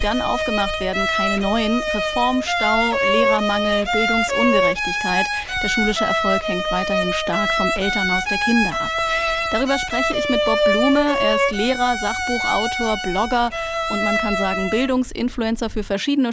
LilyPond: \new Staff \with { instrumentName = "violin" } { \time 4/4 \tempo 4 = 129 dis''2 e''4 dis''4~ | dis''4~ dis''16 f''4 cis''4 dis''8.~ | dis''16 f''4 cis''4 gis''4. fis''16~ | fis''8. e''4 dis''2 e''16~ |
e''8. fis''4 gis''4 e''4~ e''16~ | e''8. fis''8 e''8 d''2 cis''16~ | cis''8. fis''2.~ fis''16~ | fis''4 e''2. | }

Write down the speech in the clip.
dann aufgemacht werden, keine neuen. Reformstau, Lehrermangel, Bildungsungerechtigkeit. Zeit. Der schulische Erfolg hängt weiterhin stark vom Elternhaus der Kinder ab. Darüber spreche ich mit Bob Blume. Er ist Lehrer, Sachbuchautor, Blogger und man kann sagen Bildungsinfluencer für verschiedene